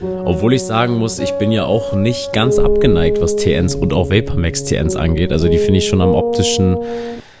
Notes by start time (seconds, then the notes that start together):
0.01 F#3
1.17 C#4
2.40 G#3
3.59 C#3
4.81 F#3
5.38 G#3
5.98 A#3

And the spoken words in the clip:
Obwohl ich sagen muss, ich bin ja auch nicht ganz abgeneigt, was TNs und auch Vapormax TNs angeht. Also die finde ich schon am optischen